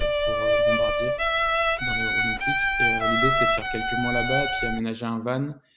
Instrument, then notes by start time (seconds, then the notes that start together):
violin
0.00 D5
1.18 E5
1.78 F#5
2.39 G5
3.00 E5
3.61 F#5